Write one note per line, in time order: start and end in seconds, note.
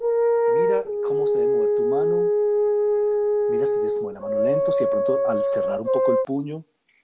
0.00 0.83 A#4
0.85 4.19 G#4
4.19 5.84 C#5
5.84 6.25 C5